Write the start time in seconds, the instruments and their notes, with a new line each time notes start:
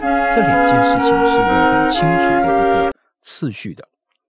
0.00 bassoon C#4, clarinet C#4, oboe G#4, flute F5
0.49 bassoon B3
0.97 bassoon A#3, oboe A#4, flute F#5
1.45 bassoon C4, clarinet D#4
1.93 bassoon C#4, clarinet F4, oboe G#4, flute F5
2.42 clarinet G4, oboe A#4